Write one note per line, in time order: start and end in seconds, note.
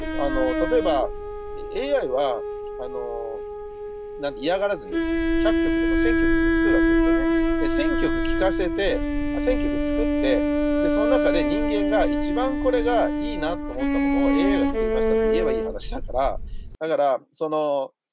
0.00 0.98 D#4
0.98 4.92 G#4
4.92 8.85 E4
8.86 13.77 D4
13.77 14.73 C#4
14.73 15.72 A3